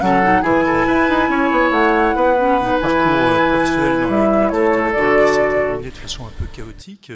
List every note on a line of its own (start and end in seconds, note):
0.00 0.42 F#3
0.00 0.22 C#4
0.00 0.41 A4
0.00 0.42 F#5
0.22 0.43 D#4
0.41 0.85 E3
0.41 2.36 E4
0.41 0.63 G#4
0.41 1.70 G#5
0.66 0.86 A4
0.86 1.09 E4
0.86 1.29 B4
1.09 1.28 D#4
1.28 1.50 C#4
1.28 2.15 C#5
1.51 1.70 B3
1.70 2.13 A3
1.70 2.78 F#5
2.15 2.79 B3
2.15 4.51 B4
2.38 2.59 C#4
2.60 2.82 D#4
2.79 4.08 E3
2.79 4.96 E4
2.79 4.08 G#5
4.08 4.51 G3
4.08 4.48 E5
4.48 4.94 A3
4.48 5.81 A4
4.48 4.91 C#5
4.92 5.81 D3
4.92 5.82 F#4
4.92 5.78 D5